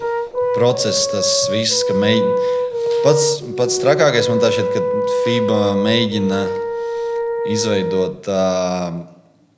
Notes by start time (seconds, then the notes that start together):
0.00 A#4
0.33 B4
0.69 C#5
1.69 B4
2.71 A#4
3.41 F#4
4.08 B4
6.11 A#4